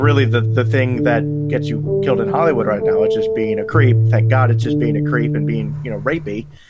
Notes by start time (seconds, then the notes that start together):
0.00 A2
0.92 D3
1.85 G3
2.78 A3
3.72 A2
4.62 D3